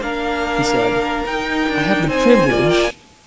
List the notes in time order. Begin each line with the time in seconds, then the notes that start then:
0.00 A#3 D4 A#4 F5
1.26 D#4 G5
1.68 D4
2.07 C4 C5 G#5
2.46 A#3 F4 D5
2.69 G5
2.82 G#5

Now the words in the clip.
He said, I have the privilege